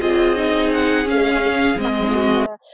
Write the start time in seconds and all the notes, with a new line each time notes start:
0.00 C4 F4 G#4 D#5
0.35 D#4
0.73 F#5
1.04 C#4 F5
1.77 G#3 C4 D#5
2.14 F#4